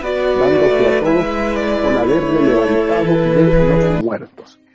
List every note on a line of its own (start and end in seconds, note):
0.00 0.50 B3
0.00 1.03 F#4
0.00 2.50 B4
0.00 1.03 D5
0.56 1.02 A3
1.02 2.02 G#3
1.02 3.79 E4
1.02 1.55 E5
1.55 2.05 D5
2.06 3.02 A3
2.06 3.06 C#5
2.54 3.54 A4
3.02 4.01 E3
3.02 4.01 B4
3.57 4.01 G#4
3.80 4.01 D4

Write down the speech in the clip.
dando fe a todos con haberle levantado de los muertos.